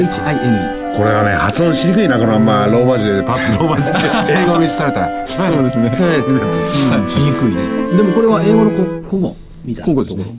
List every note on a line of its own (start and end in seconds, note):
0.00 1.52 B3
0.00 1.51 D4
0.00 6.00 G4
0.00 0.75 G5
0.80 1.54 F5
1.53 2.25 C4
1.53 3.77 C4
1.53 3.78 E5
2.25 3.00 C3
3.02 3.77 C4
3.77 5.27 B3
3.77 5.25 D4
3.77 4.52 G5
4.52 5.27 F5
5.25 6.75 C4
5.25 6.03 C4
5.25 6.00 E5
6.00 6.41 F#3
6.00 6.75 A4
6.00 7.50 D5
6.42 6.75 E3
6.75 7.13 F#3
6.75 7.52 B3
6.75 7.87 E4
7.13 7.50 G#3
7.50 8.25 A3
7.50 7.87 C4
7.50 8.27 C5
7.87 8.24 D4
7.87 8.24 F#4
8.24 9.05 E3
8.24 9.04 E4
8.24 8.99 G#4
8.24 9.02 B4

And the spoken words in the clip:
THINE これはね、発音しにくいな、このまんま。ローマ字で、 パッとローマ字で、英語見せされたら。そうですね。うんしにくいね。でもこれは英語のこ古語みたいな。ここですね。